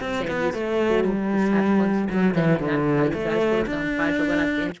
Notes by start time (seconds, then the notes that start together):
0.00 C4
0.27 B3
0.53 A3
1.03 G3
2.09 F#3
2.34 E3
2.59 D3
3.13 A3
3.66 D4